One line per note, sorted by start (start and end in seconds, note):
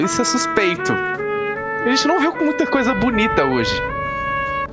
0.02 0.78 E4
0.78 1.17 F#4
1.18 1.55 G#4
1.55 2.33 A4
2.34 3.12 B4
3.12 3.50 A4
3.50 3.89 B4
3.89 4.66 C#5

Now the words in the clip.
Isso é suspeito. A gente não viu muita coisa bonita hoje.